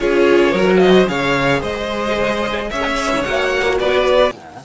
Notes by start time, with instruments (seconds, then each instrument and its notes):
0.00 cello C#4, viola F4, violin G#4 C#5
0.52 cello F#3, viola F#4, violin A#4
0.79 violin C5 D#5
1.06 cello C#3, viola G#4, violin C#5 F5
1.60 cello G#3, violin C5 D#5
2.70 cello C#4, violin C#5 E5
3.23 cello A#3, viola F#4, violin F#5
3.79 cello B3, violin B4 D5